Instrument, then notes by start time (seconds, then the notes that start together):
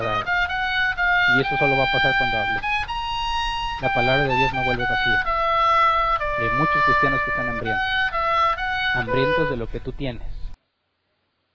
oboe
0.00 D#5
0.25 F5
0.48 F#5
0.96 F5
1.43 G5
2.62 G#5
2.87 A#5
3.82 G5
4.28 A5
4.53 G5
4.78 F#5
5.25 E5
6.19 D5
7.64 F#5
8.11 E5
8.56 F#5
9.07 B4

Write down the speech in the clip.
dado. Y eso solo va a pasar cuando hables. La palabra de Dios no vuelve vacía. Y hay muchos cristianos que están hambrientos hambrientos de lo que tú tienes.